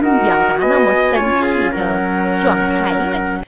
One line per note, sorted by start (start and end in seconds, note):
0.00 0.57 D#4
0.00 1.16 F#4
0.00 0.59 A#4
0.00 0.59 F#5
0.60 1.16 B3
0.60 1.15 D#5
0.60 1.73 G#5
1.15 1.75 C#4
1.15 1.73 F4
1.15 1.42 C#5
1.42 1.70 G#4
1.71 3.43 F#3
1.71 3.43 C#4
1.71 3.40 A#4
1.71 3.42 F#5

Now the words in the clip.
表达那么生气的状态，因为。